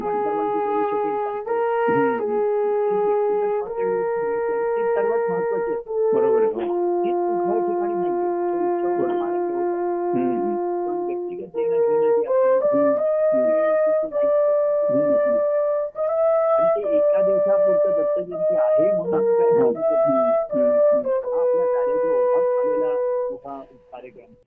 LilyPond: \new Staff \with { instrumentName = "horn" } { \time 4/4 \tempo 4 = 82 gis'2 ais'4 gis'4~ | gis'4 ais'2. | a'4 f'2.~ | f'2.~ f'8. ais'16~ |
ais'8. c''8 d''8 dis''4. d''8.~ | d''4.~ d''16 dis''16 e''4 d''4~ | d''4 dis''4 ais'4 e''4 | d''8. c''16 b'2. | }